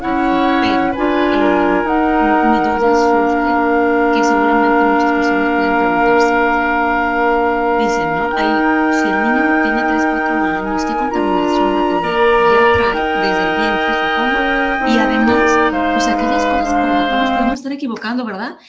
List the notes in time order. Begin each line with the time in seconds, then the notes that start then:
0.00 C#4 E4 C#5 F#5
0.91 D4 F4 B4 G#5
1.39 A#4
1.83 D#4 F#5
2.77 A#3 D4 F5
8.30 D#4 G5
10.64 G#5
11.10 D4 F4 A#5
11.99 A#3 A#4 D5
12.92 D#4 D#5 G5
14.32 C#4
14.79 C4 D#4
15.24 A#3 D5
15.71 G#3 C5 F5
16.17 B4
16.63 D4 C5
17.08 C4